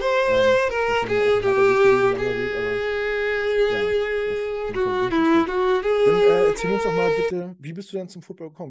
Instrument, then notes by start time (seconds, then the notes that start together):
violin
0.00 C5
0.69 A#4
1.08 G#4
1.42 G4
2.18 G#4
4.74 F#4
5.11 E4
5.47 F#4
5.82 G#4
6.57 A#4